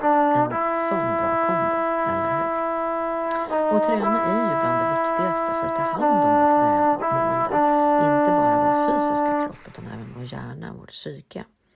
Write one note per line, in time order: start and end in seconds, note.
0.00 0.50 D4
0.51 3.49 E4
3.49 3.99 D#4
4.02 5.99 E4
5.99 6.99 D4
7.00 7.50 E4
7.51 9.51 D4